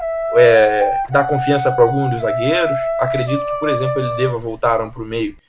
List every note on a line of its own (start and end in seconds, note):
0.00 0.54 E5
0.54 0.80 F#5
0.80 1.07 G5
1.10 2.19 F#5
2.19 3.26 E5
3.26 4.35 D5